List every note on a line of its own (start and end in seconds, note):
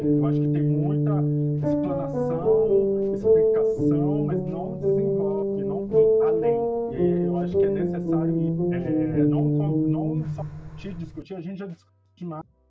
0.00 1.61 D3
1.63 1.87 D4
1.87 2.14 C#4
2.14 2.40 B3
2.44 2.68 A3
2.68 3.21 G3
3.23 3.76 A3
3.78 4.29 D3
4.29 4.81 F#3
4.81 5.89 G3
5.91 6.41 A3
6.41 6.95 A#3
6.97 7.51 F3
7.52 7.78 G3
7.78 8.05 F3
8.05 8.58 E3
8.58 8.84 F3
8.84 9.11 D#3
9.13 9.66 D3
9.66 10.19 D#3